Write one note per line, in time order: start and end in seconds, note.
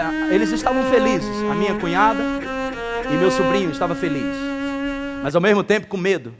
0.00 0.58 D#4
0.62 1.19 C4
1.19 1.80 G#3
1.81 2.42 C#4
2.44 2.73 C4
2.73 3.03 A#3
3.04 3.62 C4
3.62 5.29 C#4